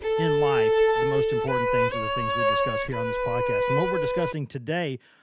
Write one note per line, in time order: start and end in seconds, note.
0.02 1.47 A4
1.47 1.91 B4
1.91 2.88 C#5
2.92 4.33 B4